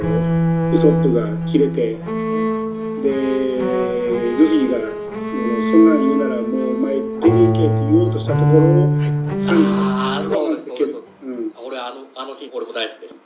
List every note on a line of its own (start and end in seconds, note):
0.01 2.06 E3
2.06 3.09 A3
3.10 3.61 G#3
3.61 4.12 F#3
4.13 5.15 G#3
5.15 7.22 A3
7.26 8.29 A2
8.29 9.29 D3
9.29 10.33 G3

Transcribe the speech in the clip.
ウソップが切れてでルフィがのそんなん言うならもうお前出ていけって言おうとしたところを、はいああがそうですそうですうん、俺あのあのシーン俺も大好きです。